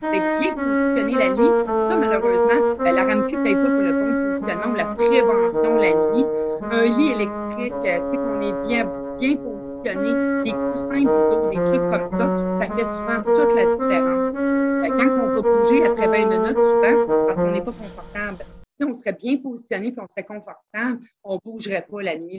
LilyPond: \new Staff \with { instrumentName = "bassoon" } { \time 4/4 \tempo 4 = 109 dis'4 cis'4 c'8 ais8 a4 | ais4 c'4 cis'2 | gis4 ais4 dis2 | gis2 cis2~ |
cis2 cis'4 cis4 | dis4 f4 fis4 gis4 | ais4 c'4 cis'4 c'4 | ais4 a4 ais4 dis8 f8 | }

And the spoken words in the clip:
d'être bien positionné la nuit. Ça, malheureusement, euh, la RAMQ ne paye pas pour le bon positionnement ou la prévention la nuit. Un lit électrique, euh, tu sais, qu'on est bien, bien positionné, des coussins biseaux, des trucs comme ça, ça fait souvent toute la différence. Euh, quand on va bouger après 20 minutes, souvent, c'est parce qu'on n'est pas confortable. Si on serait bien positionné et on serait confortable, on ne bougerait pas la nuit.